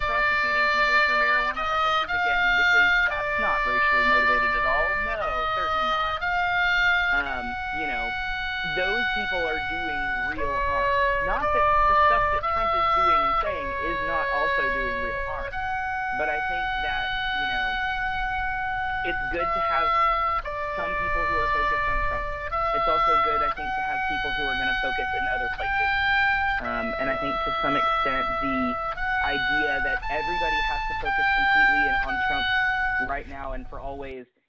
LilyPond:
\new Staff \with { instrumentName = "oboe" } { \time 4/4 \tempo 4 = 58 d''4. dis''8 f''4 d''4~ | d''4 dis''4 f''4 fis''4~ | fis''2 cis''4 d''4 | e''4 cis''2 fis''4~ |
fis''2~ fis''8. e''4 d''16~ | d''4.~ d''16 e''4 fis''4~ fis''16~ | fis''8. g''4 e''2~ e''16 | fis''4 a''4 g''4 fis''4 | }